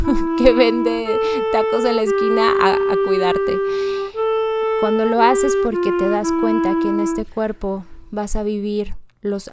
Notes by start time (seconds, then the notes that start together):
0.00 E4
1.02 A4
2.04 G4
4.13 A4
5.16 G4
5.70 F4
6.19 E4